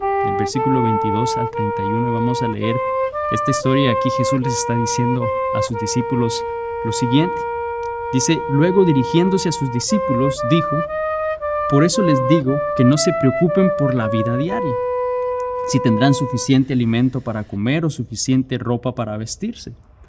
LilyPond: \new Staff \with { instrumentName = "saxophone" } { \time 4/4 \tempo 4 = 116 g'4 a'2 ais'4~ | ais'4 c''4 d''4 c''4~ | c''8 ais'4. c''4 ais'4~ | ais'1~ |
ais'2. c''4 | d''4 dis''4 d''4 c''4 | d''4 e''4 d''4 cis''4 | b'1 | }